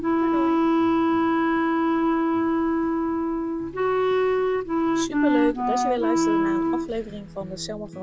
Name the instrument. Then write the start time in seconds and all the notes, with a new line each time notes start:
clarinet
0.00 E4
3.73 F#4
4.64 E4
5.08 D4
5.52 B3
5.97 E4